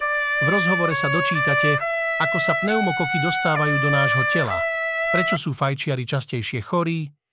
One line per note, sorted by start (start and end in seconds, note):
0.00 0.90 D5
0.90 1.34 C#5
1.34 1.79 D5
1.80 2.68 E5
2.68 3.55 F#5
3.55 4.45 D5
4.49 5.36 E5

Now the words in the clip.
V rozhovore sa dočítate, ako sa pneumokoky dostávajú do nášho tela, prečo sú fajčiari častejšie chorí,